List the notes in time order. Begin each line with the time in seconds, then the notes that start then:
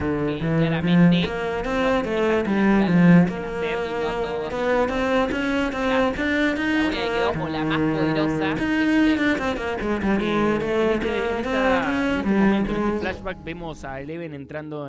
0.00 D3
0.40 E3
0.82 F3
1.25 A#3
1.64 C4
2.04 A3
2.45 G3
2.86 F3
3.28 A#3
4.50 B3
4.88 C4
5.31 C#4
5.72 C4
6.16 D4
6.56 D#4
6.92 A#3
7.34 D#3
8.58 D#4
9.17 D4
9.38 C4
9.57 A#3
9.81 G#3
10.02 G3
10.20 G#3
10.60 A3
11.03 A#3
11.44 C4
11.83 C#4
12.24 G3
12.67 G#3